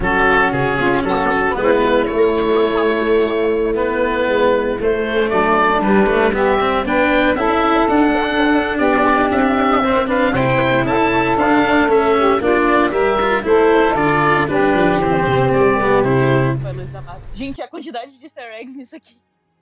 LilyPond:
<<
  \new Staff \with { instrumentName = "oboe" } { \time 4/4 \tempo 4 = 116 a'4 gis'4 a'4 b'4 | cis''2.~ cis''16 b'8.~ | b'4~ b'16 c''4 d''4 b'8.~ | b'16 e''4 g''4 e''4 fis''8.~ |
fis''4 d''4 e''4. f''8 | g''4 a''4 f''4 e''4 | d''4 e''4 c''4 d''4 | b'4 c''4 d''4 c''4 | }
  \new Staff \with { instrumentName = "saxophone" } { \time 4/4 fis'4. f'8 fis'4 e'4~ | e'1~ | e'2~ e'16 d'4.~ d'16~ | d'16 g'4 b'4 a'4.~ a'16~ |
a'4 g'2 c''8 b'8 | c''4 a'2~ a'8 g'8 | f'4 ais'4 a'2 | g'1 | }
  \new Staff \with { instrumentName = "cello" } { \time 4/4 cis'2. b4 | a2.~ a16 b8.~ | b4~ b16 a2 g8 a16~ | a16 b8 c'8 d'4 e'4 d'8.~ |
d'2. c'8 d'8 | e'2 d'4 cis'4 | d'4 g'8 f'8 e'4 f'4 | d'4 c'4. b8 e'4 | }
  \new Staff \with { instrumentName = "tuba" } { \time 4/4 fis4 cis4 fis4 gis4 | a1~ | a16 gis4 a4 fis4 g8.~ | g4~ g16 b4 cis'4 d'8.~ |
d'4 b4 c'2 | c4 cis'4 d'4 a4 | ais4 g4 a4 d4 | g8 f8 e8 c8 g4 c4 | }
>>